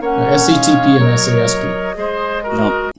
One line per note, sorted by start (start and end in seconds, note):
0.00 0.48 A#3
0.00 0.98 C#4
0.00 1.94 C#5
0.00 0.50 F#5
0.50 0.97 G#3
0.50 0.99 F5
0.97 1.94 F#3
0.97 1.94 A#4
0.97 2.92 D#5
1.94 2.92 G#3
1.94 2.42 G#4
1.94 2.43 C5
2.43 2.92 F#4
2.43 2.91 A#4